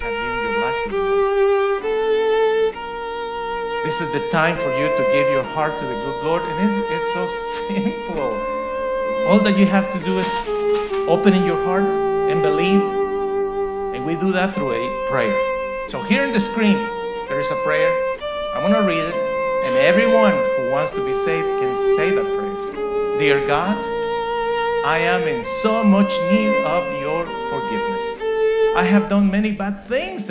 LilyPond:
\new Staff \with { instrumentName = "violin" } { \time 4/4 \tempo 4 = 66 ais'4 g'4 a'4 ais'4~ | ais'4 c''4 ais'2~ | ais'4 c''2 ais'8 gis'8 | g'1 |
c''4. ais'4. c''4 | d''4 c''2 g'4~ | g'4 gis'4 ais'2 | c''2 ais'4 a'4 | }